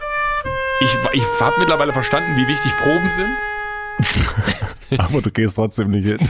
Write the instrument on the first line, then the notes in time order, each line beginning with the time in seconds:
oboe
0.00 D5
0.43 C5
1.17 A#4
1.88 G#4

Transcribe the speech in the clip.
ich, ich habe mittlerweile verstanden, wie wichtig Proben sind. Aber du gehst trotzdem nicht hin.